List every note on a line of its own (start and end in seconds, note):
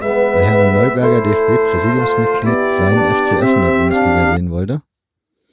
0.00 0.97 G#3
0.00 0.99 B3
0.00 0.98 B4
0.00 0.97 E5
0.99 2.45 A3
0.99 1.96 E4
0.99 2.43 A4
0.99 2.45 C5
1.98 2.43 F4
2.43 3.40 B3
2.43 2.91 E4
2.43 4.36 G4
2.43 3.41 D5
2.94 3.42 D4
3.40 4.37 C4
3.40 3.91 C4
3.40 3.90 E5
3.90 4.37 D4
3.90 4.37 F5